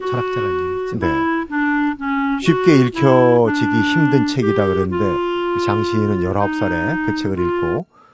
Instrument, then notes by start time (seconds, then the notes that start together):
clarinet
0.00 F#4
0.98 E4
1.47 D4
1.96 C#4
2.42 F#4
2.91 E4
3.43 D4
4.38 G4
4.88 F4
6.35 D#4
7.33 F4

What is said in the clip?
철학자라는 얘기죠. 네. 쉽게 읽혀지기 힘든 책이다 그러는데 장 시인은 19살에 그 책을 읽고